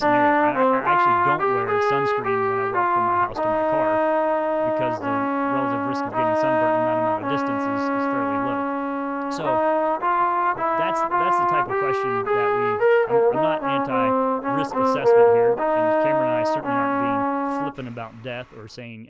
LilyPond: \new Staff \with { instrumentName = "trombone" } { \time 4/4 \tempo 4 = 108 d'4 c'8 f'4 g'8 gis'4 | g'4 f'4 dis'2~ | dis'4 cis'2 dis'4~ | dis'4 cis'2.~ |
cis'4 dis'4 f'4 e'4 | f'4 g'4 gis'4 ais'8 ais8 | dis'8 cis'8 c'4 cis'8 c'8 ais4 | dis'2 cis'2 | }